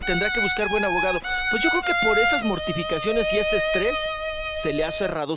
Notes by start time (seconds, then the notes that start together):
0.02 F#5
0.60 G#5
1.23 F#5
1.82 F5
2.41 D#5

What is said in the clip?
tendrá que buscar buen abogado. Pues yo creo que por esas mortificaciones y ese estrés, se le ha cerrado